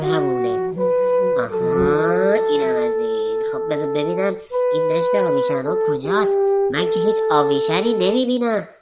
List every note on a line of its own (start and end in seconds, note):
0.01 0.76 F#4
0.76 1.50 B4
1.50 4.50 A4
4.50 5.62 B4
5.64 6.01 A4
6.03 6.74 G4
6.74 8.24 A4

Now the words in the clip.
همونه. آها اینم از این. خب بذار ببینم این دشت آویشن ها کجاست. من که هیچ آویشنی نمی‌بینم.